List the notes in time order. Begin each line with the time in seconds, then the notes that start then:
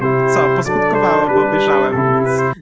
0.00 C3 E4 G4 C5
0.64 F#3 D4 A4 D5
0.94 C5
1.27 G3 G4 B4
1.91 C3 E4 A4
2.24 B4
2.37 C5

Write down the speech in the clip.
co, poskutkowało, bo obejrzałem, więc